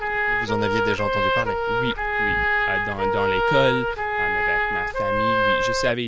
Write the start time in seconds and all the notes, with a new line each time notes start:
0.00 G#4
0.47 A#4
0.97 C5
1.45 A#4
1.96 G#4
2.98 A#4
3.96 G#4
4.94 C5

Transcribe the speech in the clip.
Mais Vous en aviez déjà entendu parler? Oui, oui. Dans dans l'école, euh, avec ma famille, oui. Je savais